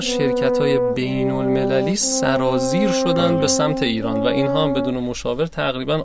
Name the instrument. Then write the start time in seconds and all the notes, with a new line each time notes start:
horn
0.00 B3
0.99 G3
2.00 C4
3.96 C#4